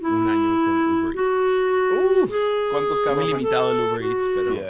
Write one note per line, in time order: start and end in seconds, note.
0.00 1.13 E4
1.14 2.27 F#4
2.28 3.41 G#4
3.41 3.98 A4
3.99 4.56 F#4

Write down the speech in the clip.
un año con Uber Eats. Uf, ¿cuántos carros? Muy limitado el Uber Eats, pero.